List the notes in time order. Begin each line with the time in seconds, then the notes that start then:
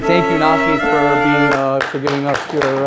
0.00 C#4 A4 E5
0.40 A#4
0.77 D4 A4 F5
1.18 D5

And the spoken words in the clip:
Thank you, Nachi, for being uh, for giving us your.